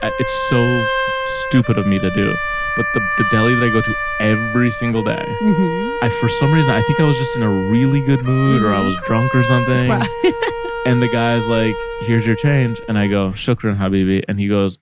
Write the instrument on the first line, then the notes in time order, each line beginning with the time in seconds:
oboe
0.00 C5
1.63 D5
4.94 A#4
8.24 D#5
9.01 C5
9.86 A#4